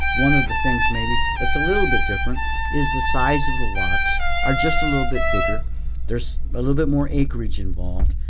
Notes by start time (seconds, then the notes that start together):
0.00 G5
0.49 A5
0.93 A#5
1.36 G5
2.35 A5
3.74 G5
4.19 F5
5.14 E5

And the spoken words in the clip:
One of the things maybe that's a little bit different is the size of the lots are just a little bit bigger. There's a little bit more acreage involved